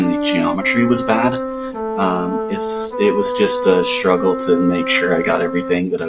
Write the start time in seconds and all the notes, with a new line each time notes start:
0.00 D4
0.58 C4
1.73 A3
2.90 B3
4.03 C4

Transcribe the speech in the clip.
and the geometry was bad. Um, it's it was just a struggle to make sure I got everything that I